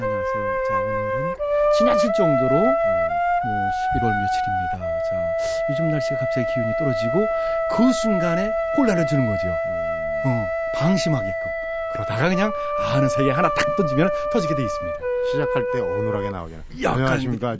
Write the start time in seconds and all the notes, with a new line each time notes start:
0.00 C5
1.38 D5
2.06 E5
3.08 F5
3.40 F#5
4.79 E5
12.30 D5
15.00 B4